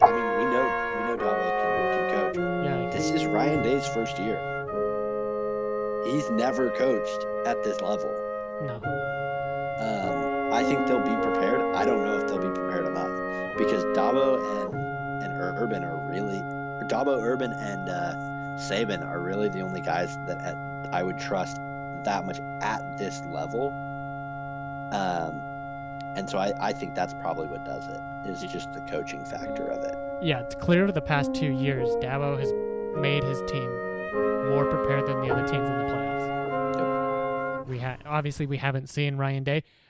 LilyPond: <<
  \new Staff \with { instrumentName = "trumpet" } { \time 4/4 \tempo 4 = 51 cis''4 dis''4 f''2 | dis''2.~ dis''8 f''8~ | f''2~ f''8 dis''4.~ | dis''8 f''2.~ f''8~ |
f''1~ | f''1~ | f''1 | dis''2 f''2 | }
  \new Staff \with { instrumentName = "horn" } { \time 4/4 ais'4 c''4 cis''2 | c''2.~ c''8 cis''8~ | cis''8 gis'4 ais'2 gis'8~ | gis'1~ |
gis'1~ | gis'1~ | gis'2. ais'4~ | ais'4 gis'2. | }
  \new Staff \with { instrumentName = "trombone" } { \time 4/4 f'4 fis'4 gis'2~ | gis'1~ | gis'8 cis'2. c'8~ | c'8 cis'2.~ cis'8~ |
cis'1~ | cis'1~ | cis'1~ | cis'4 c'4 cis'4 c'4 | }
  \new Staff \with { instrumentName = "tuba" } { \time 4/4 ais4 gis8 fis8 f8 dis8 cis4 | gis2.~ gis8 cis8~ | cis8 cis'8 c'8 ais8 gis8 fis4 gis8~ | gis8 cis2.~ cis8~ |
cis1~ | cis1~ | cis4 cis'4. c'8 ais8 gis8 | fis4 gis4 cis2 | }
>>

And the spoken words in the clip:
I mean, we know we know Dabo can can coach. yeah, I can. This is Ryan Day's first year. He's never coached at this level. no. Um, I think they'll be prepared. I don't know if they'll be prepared enough because Dabo and and Urban are really Dabo, Urban, and uh, Saban are really the only guys that at, I would trust that much at this level. Um, and so I, I think that's probably what does it is just the coaching factor of it. Yeah, it's clear over the past two years, Dabo has made his team more prepared than the other teams in the playoffs. Yep. We ha- obviously we haven't seen Ryan Day,